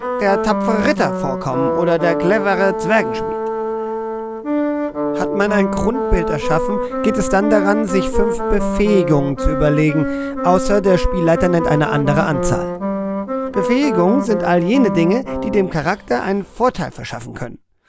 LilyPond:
\new Staff \with { instrumentName = "bassoon" } { \time 4/4 \tempo 4 = 122 b8 a8 g4 fis4 e4 | d4 a2.~ | a4 d'4 d4 g4 | a4 b4 c'4 d'4 |
c'8 ais8 a8 g8 f4 c'4 | cis'4 c'4 b4 c'8 b8 | a8 g8 f4 g4 c'8 b8 | a8 g8 f4 g4 c4 | }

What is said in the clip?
der tapfere Ritter vorkommen oder der clevere Zwergenschmied. Hat man ein Grundbild erschaffen, geht es dann daran, sich fünf Befähigungen zu überlegen, außer der Spielleiter nennt eine andere Anzahl. Befähigungen sind all jene Dinge, die dem Charakter einen Vorteil verschaffen können.